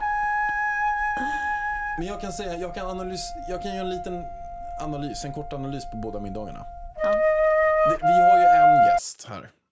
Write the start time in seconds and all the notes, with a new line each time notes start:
0.00 G#5
1.99 F5
6.96 D#5
8.01 F5